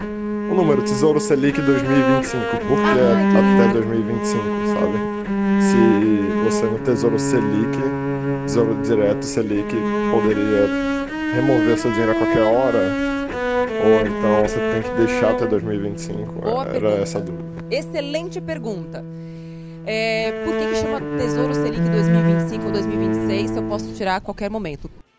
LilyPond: \new Staff \with { instrumentName = "cello" } { \time 4/4 \tempo 4 = 80 gis2 cis'8 c'8 ais8 gis8 | g4 gis2 g4 | gis4 cis2.~ | cis8. gis4 cis'4 dis'4 e'16~ |
e'8. cis'4 b8 a8 gis8 a8 b16~ | b8. e2.~ e16~ | e2. a4 | d4 e4 a,2 | }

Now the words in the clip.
O número Tesouro Selic 2025. Por que Ai, que até lindo. 2025, sabe? Se você no Tesouro Selic, Tesouro Direto Selic, poderia remover seu dinheiro a qualquer hora, ou então você tem que deixar até 2025. Boa Era pergunta. essa a dúvida. Excelente pergunta. É, por que, que chama Tesouro Selic 2025 ou 2026 se eu posso tirar a qualquer momento?